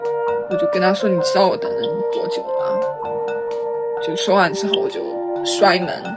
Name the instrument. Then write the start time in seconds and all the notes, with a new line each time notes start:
horn
0.00 A#4
0.50 D5
0.99 C5
1.49 A#4
2.45 C5
2.96 A#4
4.44 G4
4.92 F4